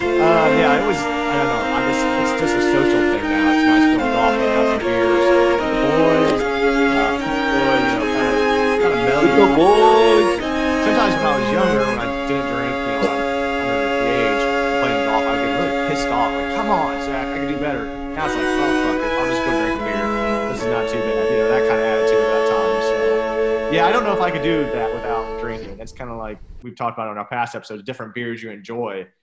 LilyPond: <<
  \new Staff \with { instrumentName = "violin" } { \time 4/4 \tempo 4 = 75 f''1 | g''4 f''8 dis''8 cis''4 dis''4 | f''4 g''4 gis''4 f''4 | ais''4 gis''4. fis''16 gis''16 f''4~ |
f''1~ | f''2~ f''8. fis''4 gis''16~ | gis''8. e''4 cis''2~ cis''16~ | cis''1 | }
  \new Staff \with { instrumentName = "violin" } { \time 4/4 c''4 ais'2.~ | ais'4 c''4 ais'4. gis'8~ | gis'4 ais'4 gis'2 | cis''4 dis''4 c''4 cis''4~ |
cis''1~ | cis''2~ cis''8. b'4~ b'16~ | b'4.~ b'16 a'2~ a'16~ | a'1 | }
  \new Staff \with { instrumentName = "viola" } { \time 4/4 f'8 c'8 d'4 dis'4 f'4 | dis'4 c'4 f'4 dis'4 | cis'4 dis'2 cis'4 | fis'8 f'8 dis'4 gis'2~ |
gis'1~ | gis'2~ gis'8. fis'4 e'16~ | e'1~ | e'1 | }
  \new Staff \with { instrumentName = "cello" } { \time 4/4 a4 ais4 c'4 d'4 | dis'4 a4 ais4 c'4 | cis'2 c'4 cis'4 | ais4 c'4 gis4 cis'4~ |
cis'1~ | cis'2~ cis'8. dis'4 e'16~ | e'8. gis4 a2~ a16~ | a1 | }
>>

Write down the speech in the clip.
uh, yeah, it was. I don't know. I just it's just a social thing now. It's nice going golfing, have some beers with the boys, uh, enjoy, you know, kind of kind of mellow out. boys. Sometimes when I was younger, when I didn't drink, you know, when I was under the age and playing golf, I would get really pissed off. Like, come on, Zach, I could do better. Now it's like, well, fuck it, I'll just go drink a beer. This is not too bad, you know, that kind of attitude at that time. So yeah, I don't know if I could do that without drinking. It's kind of like we've talked about in our past episodes, different beers you enjoy